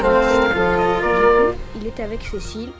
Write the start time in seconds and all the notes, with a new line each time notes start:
0.00 A3 C4 C5 F5
0.28 A#4
0.53 F3 F4 A4
0.77 D#5
1.00 A#3 A#4 D5